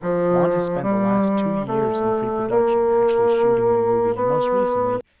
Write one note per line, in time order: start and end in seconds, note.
0.02 0.82 F3
0.82 1.66 G3
1.66 2.49 A3
2.49 4.15 A#3
4.15 4.98 B3